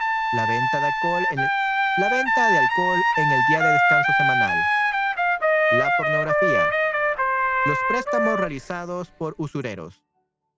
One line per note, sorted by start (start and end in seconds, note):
0.00 1.34 A5
1.36 2.26 G5
2.26 2.69 A5
2.69 3.14 A#5
3.14 3.59 A5
3.59 4.04 F5
4.04 4.48 G5
4.48 4.92 G#5
4.92 5.15 G5
5.17 5.39 F5
5.41 5.84 D#5
5.84 6.02 F5
6.02 6.24 D#5
6.28 6.71 D5
6.71 6.92 D#5
6.92 7.15 D5
7.17 8.05 C5
8.05 8.50 D5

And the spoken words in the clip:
la venta de alcohol en el, día de descanso semanal, la pornografía, los préstamos realizados por usureros,